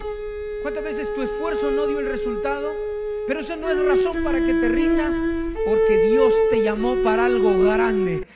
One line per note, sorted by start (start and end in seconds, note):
0.00 3.62 G#4
3.62 4.11 F#4
4.13 5.55 E4
5.55 6.76 A4
6.76 8.21 F#4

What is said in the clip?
¿Cuántas veces tu esfuerzo no dio el resultado? Pero eso no es razón para que te rindas. Porque Dios te llamó para algo grande.